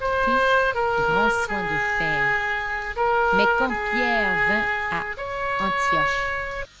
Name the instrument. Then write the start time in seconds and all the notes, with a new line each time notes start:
oboe
0.00 C5
0.74 A#4
1.47 G#4
2.96 A#4
3.68 G#4
5.17 C#5